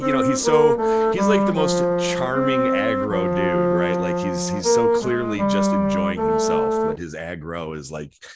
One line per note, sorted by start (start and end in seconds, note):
0.00 0.38 C4
0.43 0.76 A#3
0.76 1.15 A3
1.16 1.53 G3
1.53 2.30 F3
2.31 3.08 C4
3.08 4.62 F3
4.63 5.00 A#3
5.00 5.37 G#3
5.37 6.14 G3
6.16 6.93 A3